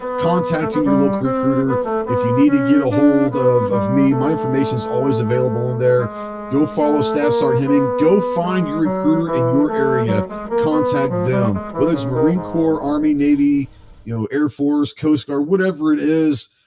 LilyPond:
\new Staff \with { instrumentName = "bassoon" } { \time 4/4 \tempo 4 = 146 b4. a16 b16 g4 c'4 | b8 a8 b4 cis'4 d'4 | b4 g4 a2~ | a2~ a8 gis4.~ |
gis8 a4 ais4 b4.~ | b8 gis4 fis4 e4 a8~ | a8 fis8 gis8 ais8 b4 f8 g8 | gis8 e8 cis8 dis8 gis,2 | }